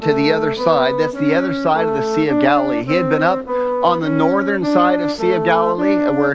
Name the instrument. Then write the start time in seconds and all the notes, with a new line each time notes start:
bassoon
0.00 A3
0.56 B3
1.12 C#4
1.73 A3
2.26 D4
2.86 C4
3.46 B3
4.01 C#4
4.62 D4
5.18 A3
5.76 D4